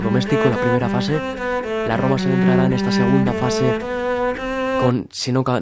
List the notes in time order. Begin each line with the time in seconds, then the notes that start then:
0.00 G3
0.27 A3
0.53 B3
0.81 G3
1.12 C4
1.37 B3
1.63 A3
1.93 G3
2.16 F#3
2.72 G3
3.28 A3
3.80 B3
4.37 C4